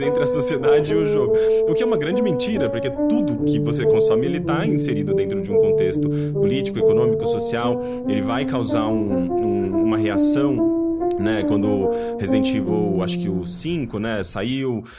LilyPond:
\new Staff \with { instrumentName = "tuba" } { \time 4/4 \tempo 4 = 142 b4. a8 gis4 a4~ | a4 b4 cis'4 d'4 | d4 a4 f8 e8 d4 | g4 a4 d4 g4 |
a4 ais4 b4 c'4~ | c'8 d'8 e'8 c'8 f'4 e'4 | d'4 e'4 f'8 e'8 d'8 c'8 | ais4 c'4 f2 | }